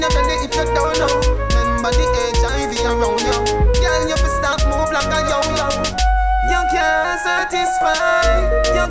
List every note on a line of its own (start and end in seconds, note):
0.01 0.46 B4
0.49 0.90 A#4
0.90 1.36 B4
1.37 1.83 C#5
1.83 2.26 B4
2.26 2.49 A#4
2.50 2.73 G#4
2.75 3.19 A#4
3.19 3.65 G#4
3.65 4.07 B4
4.07 4.53 C#5
4.57 5.90 D#5
5.90 7.03 F#5
7.03 7.49 G#5
7.49 7.95 F#5
7.97 8.40 E5
8.40 8.85 D#5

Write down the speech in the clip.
your belly if you don't know. Remember the HIV around you. Girl you stop move like a yo-yo. You can't satisfy, you